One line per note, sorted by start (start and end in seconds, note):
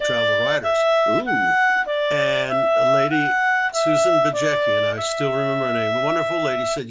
0.00 0.62 D5
0.62 1.24 E5
1.25 1.86 F#5
1.86 2.47 D5
2.48 3.10 E5
3.10 3.71 F#5
3.73 4.33 E5
4.33 4.95 D5
4.95 6.78 E5